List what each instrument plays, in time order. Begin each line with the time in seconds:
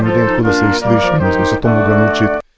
0.00 bassoon F3, clarinet F4, oboe A4, flute C5
0.22 clarinet D#4
0.42 bassoon A#2, clarinet D4, oboe F4, flute A#4
0.79 bassoon G3, clarinet A#3, oboe A#4, flute D5
1.01 bassoon F3
1.19 bassoon D#3, clarinet D#4, oboe G4, flute C5
1.60 bassoon D3, clarinet A3, oboe F#4, flute D5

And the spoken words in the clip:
ljudem, tako da se jih sliši. Mm -hmm. In smo se to mogli naučiti,